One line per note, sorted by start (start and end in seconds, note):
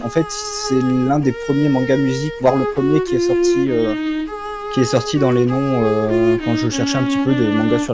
0.00 1.21 G#4
1.22 2.44 A#4
2.45 2.76 G#4
2.76 3.06 F#4
3.06 3.66 F4
3.66 4.26 D#4
4.26 5.15 G#4
5.15 5.46 F#4
5.49 6.09 G#4
6.09 6.39 F4
6.39 6.69 D#4
6.70 7.27 C#4
7.27 7.87 D4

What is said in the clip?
En fait, c'est l'un des premiers mangas musique, voire le premier qui est sorti, euh, qui est sorti dans les noms quand je cherchais un petit peu des mangas sur